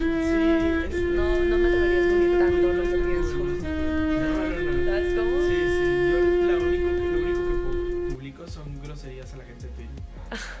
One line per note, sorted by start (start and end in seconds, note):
0.00 0.88 E4
0.92 3.62 F4
3.62 4.53 D#4
4.55 8.15 F4